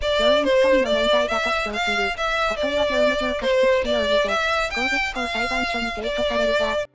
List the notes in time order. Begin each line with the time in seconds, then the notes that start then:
0.01 D5
0.44 C5
0.85 D5
1.28 E5
1.73 F5
2.17 E5
2.56 D5
3.41 C5
3.85 D5
4.28 E5
4.70 G5
5.15 F5
6.03 D5